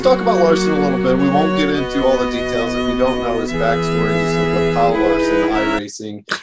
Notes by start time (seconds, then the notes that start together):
0.00 F#3 A#3 F#4
1.19 C#5
1.74 B3 D#5
2.34 B2
3.47 E3 G#4 E5
4.91 E4 B4
5.20 D#4
5.52 C#4 A#4 E5